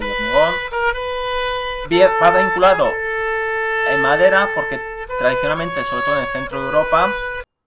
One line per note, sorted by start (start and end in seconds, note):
0.00 0.70 B4
0.71 0.93 A#4
0.93 1.88 B4
1.91 2.60 A4
2.60 2.82 G#4
2.82 5.07 A4
5.09 5.56 B4
5.56 6.50 C#5
6.51 7.44 B4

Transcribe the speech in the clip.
y hormigón. Va vinculado en madera porque tradicionalmente, sobre todo en el centro de Europa,